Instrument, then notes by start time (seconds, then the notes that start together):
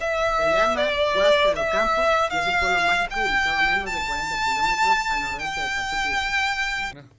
violin
0.00 E5
0.77 D5
1.55 E5
2.30 F5
3.10 G5
3.85 A5
5.38 G5